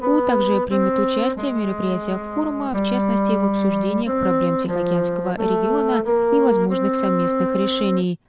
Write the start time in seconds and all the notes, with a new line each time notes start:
0.00 B3
0.69 C4
1.36 G#3
2.73 G3
4.05 C4
4.66 F3
5.37 A3
6.04 A#3
6.68 C4